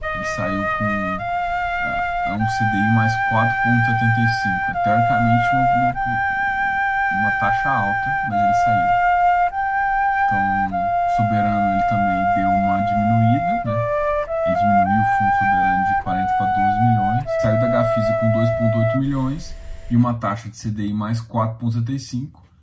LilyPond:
\new Staff \with { instrumentName = "flute" } { \time 4/4 \tempo 4 = 101 dis''2 f''2 | g''1 | f''2 g''2~ | g''2 f''2 |
g''2 f''2~ | f''2. d''4 | e''8 f''8 g''2 fis''4~ | fis''4 e''2. | }